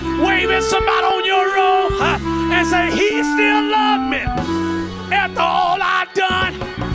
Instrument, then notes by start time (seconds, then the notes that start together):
clarinet
0.00 E4
0.40 A4
1.29 G4
2.21 E4
3.08 D4
3.73 C4
4.20 B3
4.43 E4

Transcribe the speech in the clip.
wave at somebody on your road uh, and say, He still loves me. After all I've done,